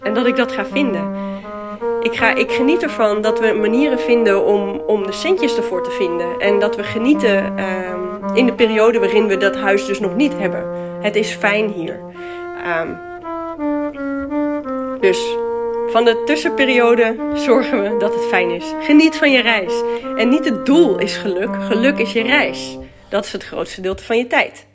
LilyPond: \new Staff \with { instrumentName = "bassoon" } { \time 4/4 \tempo 4 = 84 c'4 g4 gis8 ais8 c'8 ais8 | gis8 ais8 dis2 gis8 ais8 | b4 ais8 gis8 g4 gis8 g8 | a8 ais8 c'4 f2~ |
f4 f'4. e'8 d'8 cis'8 | d'8 c'8 ais2 a4 | d'4 ais4 dis'4 gis8 ais8 | c'4 f4 g4 c4 | }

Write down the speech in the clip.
En dat ik dat ga vinden ik, ga, ik geniet ervan dat we manieren vinden om, om de centjes ervoor te vinden. En dat we genieten um, in de periode waarin we dat huis dus nog niet hebben. Het is fijn hier. Um, dus van de tussenperiode zorgen we dat het fijn is. Geniet van je reis. En niet het doel is geluk. Geluk is je reis. Dat is het grootste deel van je tijd.